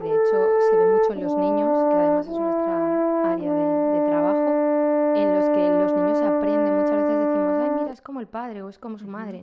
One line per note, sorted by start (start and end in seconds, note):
0.00 1.13 A4
1.15 2.26 D4
2.26 3.39 E4
3.39 7.92 D4